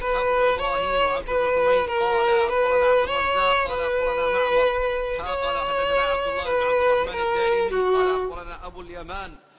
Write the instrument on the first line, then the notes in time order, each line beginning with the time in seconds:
violin
0.00 B4
0.58 C#5
1.27 B4
1.87 A#4
2.49 B4
3.07 C#5
3.68 B4
5.25 C#5
6.45 B4
7.12 A#4
7.70 F#4